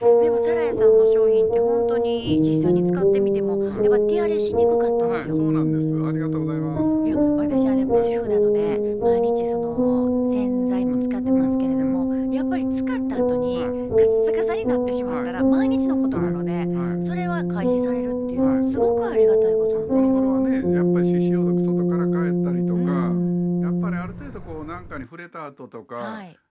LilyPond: \new Staff \with { instrumentName = "tuba" } { \time 4/4 \tempo 4 = 80 ais4 a4 ais4 dis8 f8 | g4 gis4 ais4 dis4~ | dis4 dis'8 d'8 c'8 ais8 gis4 | ais4 b2 c'4~ |
c'4. b4 a4 b8~ | b8 c'4 f2 b8~ | b8 c'8 ais8 a4 c'4 f8~ | f1 | }